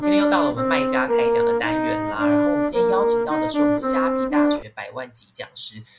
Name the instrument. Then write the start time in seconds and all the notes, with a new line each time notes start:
bassoon
0.00 D4
0.56 C4
1.07 A#3
1.62 D#4
2.18 D4
2.73 A#3
3.29 D#4
3.53 D4
3.81 C4
4.30 D4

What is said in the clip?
今天又到了我们卖家开讲的单元啦。然后我们今天邀请到的是我们虾皮大学百万级讲师，